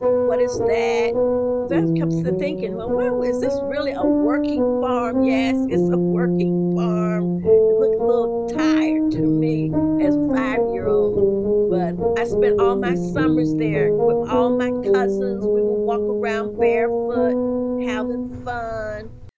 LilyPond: \new Staff \with { instrumentName = "tuba" } { \time 4/4 \tempo 4 = 105 b4 ais4 b4 e4 | fis4 b4 cis'4 d'4 | b4 c'4 f2~ | f4 a4 ais4 dis'4 |
dis4 dis'8 d'8 c'8 ais8 gis8 g8 | gis8 f8 ais8 gis8 g8 f8 dis4 | gis8 ais8 b4 g4 gis4~ | gis4 ais4 b2 | }